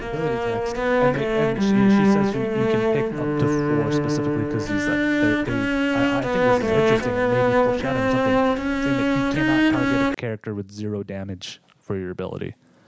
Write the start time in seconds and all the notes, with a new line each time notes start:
0.00 A#3
0.75 B3
1.17 A3
1.57 G3
2.33 A3
3.11 D3
4.66 D4
5.49 C#4
6.23 B3
6.61 A3
7.01 B3
7.83 C4
8.57 C#4
9.35 D#4
9.74 C#4